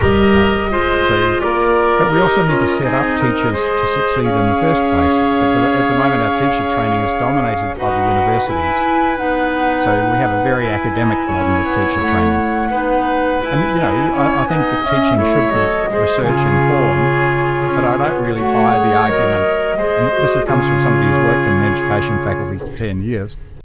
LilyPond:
<<
  \new Staff \with { instrumentName = "flute" } { \time 4/4 \tempo 4 = 85 dis''2 d''4 dis''4~ | dis''2 f''2~ | f''2. fis''4 | gis''4 fis''2 gis''4~ |
gis''4 fis''2 gis''4~ | gis''4 e''4 dis''4 cis''4~ | cis''2 fis''4 dis''4~ | dis''4 cis''2. | }
  \new Staff \with { instrumentName = "oboe" } { \time 4/4 ais'4 c''4 ais'2 | gis'8 ais'8 c''4 cis''2~ | cis''2. b'4~ | b'1 |
cis''2 b'2 | cis''8 dis''4 cis''4 c''8 gis'4~ | gis'2 cis''2 | c''4 gis'2. | }
  \new Staff \with { instrumentName = "clarinet" } { \time 4/4 g'4 f'2 g'8 f'8 | dis'4 gis'2.~ | gis'2. fis'4 | e'4 dis'2 e'4~ |
e'2 dis'4 e'4~ | e'8 dis'8 cis'8 e'8 a'8 gis'8 f'4~ | f'2 fis'8 gis'8 ais'4 | gis'8 fis'8 f'2. | }
  \new Staff \with { instrumentName = "double bass" } { \time 4/4 g4 gis4 ais4 dis'8 cis'8 | c'4 gis4 cis'2~ | cis'2. dis'4 | e'4 b2 e'8 dis'8 |
cis'8 b8 a4 b4 e'8 dis'8 | cis'8 b8 cis'8 a8 fis8 gis8 cis4~ | cis4 cis'8 b8 a4 fis4 | gis4 cis2. | }
>>